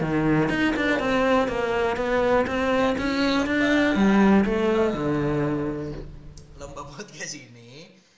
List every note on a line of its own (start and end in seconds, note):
0.00 0.49 D#3
0.49 0.74 D#4
0.76 0.99 D4
0.99 1.48 C4
1.48 1.96 A#3
1.96 2.45 B3
2.46 2.96 C4
2.98 3.46 C#4
3.46 3.95 D4
3.95 4.44 G3
4.45 4.93 A3
4.93 5.92 D3